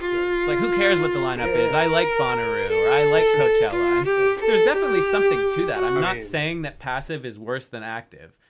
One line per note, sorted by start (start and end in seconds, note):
0.00 1.35 F4
1.37 2.68 A#4
2.68 3.70 A4
3.72 4.04 F4
4.04 4.38 G4
4.41 4.73 A4
4.73 5.74 G4
5.75 6.09 F#4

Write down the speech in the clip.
Right. It's like who cares what the lineup Yeah, is? I like Bonnaroo or I like sure. Coachella, and there's definitely something to that. I'm I not mean- saying that passive is worse than active.